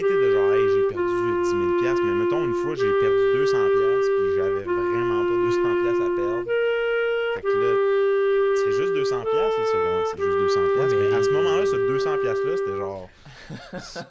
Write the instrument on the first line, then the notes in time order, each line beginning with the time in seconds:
clarinet
0.00 G4
0.93 F4
2.76 G4
4.64 F4
6.45 A#4
7.42 G4
9.22 A4
10.17 G4